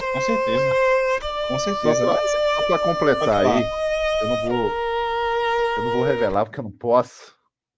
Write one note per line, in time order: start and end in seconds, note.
0.00 1.20 C5
1.22 3.32 D5
3.33 4.49 D#5
4.49 6.29 A#4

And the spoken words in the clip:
Com certeza. Com certeza. Só para completar aí, eu não vou eu não vou revelar porque eu não posso.